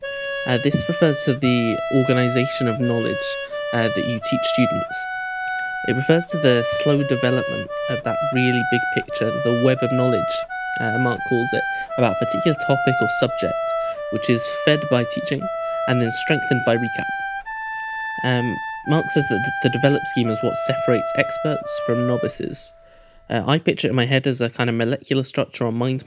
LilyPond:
\new Staff \with { instrumentName = "clarinet" } { \time 4/4 \tempo 4 = 86 cis''4 d''4 e''2 | cis''4 d''4 e''4 fis''4~ | fis''4 d''4 cis''4 d''8 e''8 | fis''4 d''4 e''4 fis''4 |
g''4 e''4 f''4 e''4 | d''2 e''4 fis''4 | g''4 a''2 g''4~ | g''4 e''2 d''4 | }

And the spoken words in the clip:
Uh, this refers to the organization of knowledge uh, that you teach students. It refers to the slow development of that really big picture, the web of knowledge, uh, Mark calls it, about a particular topic or subject, which is fed by teaching and then strengthened by recap. Um, Mark says that the developed schema is what separates experts from novices. Uh, I picture it in my head as a kind of molecular structure or mind